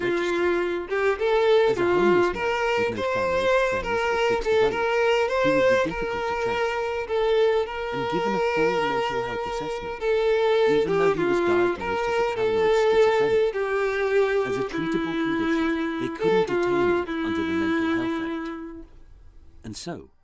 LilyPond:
\new Staff \with { instrumentName = "violin" } { \time 4/4 \tempo 4 = 102 f'4. g'8 a'4 f'4 | ais'4 c''4. ais'4 a'8 | ais'4 c''4 ais'2 | a'4 ais'2.~ |
ais'4 a'4. g'8 f'4 | ais'4 a'2 g'4~ | g'4 e'2~ e'8 a'8 | f'4 e'2. | }